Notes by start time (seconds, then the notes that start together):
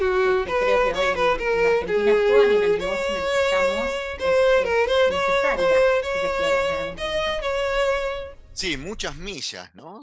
0.00 F#4
0.47 B4
0.94 C#5
1.15 B4
1.38 A#4
1.87 G#4
2.79 C#5
4.19 C5
4.64 A#4
4.87 C5
5.10 C#5
5.56 C5
6.02 C#5
6.97 D#5
7.41 C#5